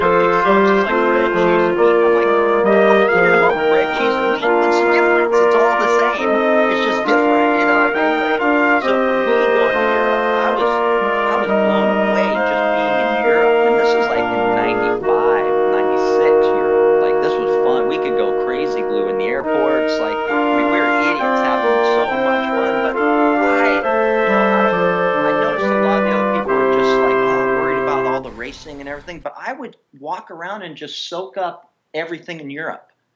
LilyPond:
<<
  \new Staff \with { instrumentName = "trumpet" } { \time 4/4 \tempo 4 = 68 c''2 d''4 dis''8 f''8 | g''4 f''4 d''4 dis''4 | f''4 g''8 f''8 dis''2 | d''4 dis''4 f''2~ |
f''4 dis''2.~ | dis''2. f''4 | g''2 f''4 e''4 | d''2 c''2 | }
  \new Staff \with { instrumentName = "clarinet" } { \time 4/4 a'8 g'8 f'2 g'8 gis'8 | ais'4 f'4 ais'4 a'4 | ais'2 c''2 | ais'2 c''4 ais'4~ |
ais'8 gis'8 fis'2.~ | fis'2 ais'2 | d''4 c''8 ais'8 a'8 b'8 c''4~ | c''4 b'4 g'2 | }
  \new Staff \with { instrumentName = "trombone" } { \time 4/4 f'4 c'8 a8 ais2~ | ais8 c'8 d'8 dis'8 f'4 dis'4 | f'4 dis'8 f'8 g'4 f'4~ | f'4 dis'2. |
d'4 ais2.~ | ais2 dis'4 f'4~ | f'4 e'4 f'8 g'8 a'4~ | a'4 g'8 f'8 e'2 | }
  \new Staff \with { instrumentName = "bassoon" } { \time 4/4 f8 g8 a8 f8 ais8 gis8 g8 f8 | dis4 ais2 c'4 | d'4 dis'8 d'8 c'8 ais8 a4 | ais8 gis8 g4 gis4 ais4 |
ais,4 dis2.~ | dis2 dis'4 d'4 | c'8 ais8 c'4 d'4 a8 g8 | f8 d8 g4 c2 | }
>>